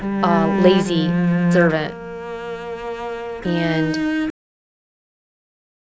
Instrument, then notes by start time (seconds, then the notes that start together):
cello
0.00 G3
0.85 F3
1.71 A#3
3.44 D#4